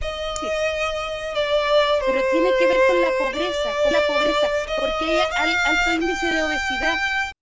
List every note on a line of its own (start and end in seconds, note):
0.01 1.34 D#5
1.34 2.00 D5
2.00 3.33 C5
3.33 4.66 D5
4.67 5.31 D#5
5.31 5.98 F5
6.00 7.32 G5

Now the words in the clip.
pero tiene que ver con la pobreza, con la pobreza, porque hay al- alto índice de obesidad,